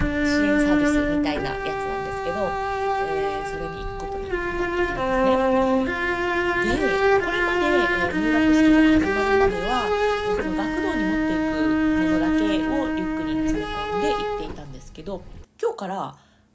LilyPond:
\new Staff \with { instrumentName = "cello" } { \time 4/4 \tempo 4 = 133 d'2. g'4~ | g'1~ | g'4. f'4. c'4~ | c'4 f'2 g'4 |
f'2 dis'2 | g'4 gis'2 dis'4~ | dis'1~ | dis'2 gis'2 | }